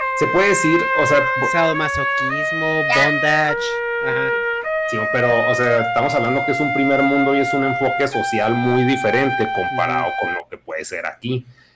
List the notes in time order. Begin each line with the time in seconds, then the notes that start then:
0.00 C5
1.73 C#5
2.29 D#5
3.48 A#4
4.63 D#5
5.77 F5
8.11 G5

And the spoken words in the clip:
Se puede decir, o sea... Sadomasoquismo, bondage. Ajá. Sí, pero, o sea, estamos hablando que es un primer mundo y es un enfoque social muy diferente comparado con lo que puede ser aquí.